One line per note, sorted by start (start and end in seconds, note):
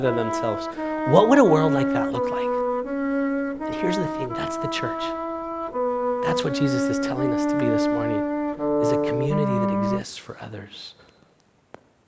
0.03 0.74 E4
0.76 1.42 D#4
1.42 2.12 C#4
2.12 2.83 B3
2.83 3.55 C#4
3.59 4.29 D#4
4.29 5.71 E4
5.72 6.43 B3
6.43 7.15 C#4
7.15 8.57 D4
8.57 9.29 D3
9.29 10.00 G3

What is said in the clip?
than themselves. What would a world like that look like? And here's the thing that's the church. That's what Jesus is telling us to be this morning, is a community that exists for others.